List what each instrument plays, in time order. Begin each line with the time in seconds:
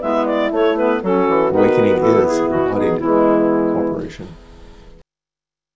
0.00 bassoon G#3, saxophone B3, horn E4, clarinet E5
0.26 clarinet D5
0.51 bassoon A3, saxophone A3, clarinet C#5
0.76 saxophone B3, clarinet B4
1.02 bassoon F#3, saxophone C#4, horn F#4, clarinet A4
1.28 bassoon E3
1.50 bassoon D#3, saxophone B3, clarinet B4
1.99 bassoon E3, clarinet A4
2.26 horn E4, clarinet G#4
2.49 bassoon B2, clarinet F#4
2.74 horn D#4, clarinet G#4
2.98 bassoon E3, saxophone G#3, horn B3, clarinet E4